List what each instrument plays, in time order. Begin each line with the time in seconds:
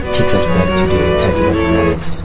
0.00 cello B3, viola F#4, violin B4 D5
0.45 cello F3, viola G#4, violin C#5
0.67 cello F#3, viola F#4, violin A#4
0.86 cello D3, violin B4 D5
1.11 cello A3
1.31 cello G#3, viola E4, violin B4
1.52 cello A3, violin A4 C#5
1.76 violin G#4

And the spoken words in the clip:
takes us back to the title of noise.